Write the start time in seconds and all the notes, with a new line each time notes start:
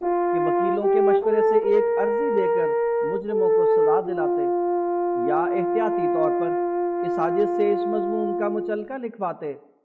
0.01 F4
0.81 G4
1.22 A4
1.63 A#4
3.27 A4
4.05 F4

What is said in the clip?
کہ وکیلوں کے مشورے سے ایک عرضی دے کر مجرموں کو سزا دلاتے یا احتیاطی طور پر اس سازش سے اس مضمون کا مچلکا لکھواتے